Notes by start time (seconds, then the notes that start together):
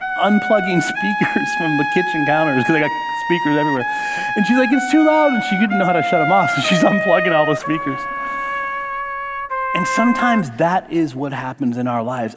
0.00 F#5
0.95 G#5
2.83 A#5
3.79 G#5
4.72 F#5
5.70 F5
6.63 D#5
7.62 C#5
9.50 C5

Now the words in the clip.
unplugging speakers from the kitchen counters because I got speakers everywhere. And she's like, it's too loud. And she didn't know how to shut them off. So she's unplugging all the speakers. And sometimes that is what happens in our lives.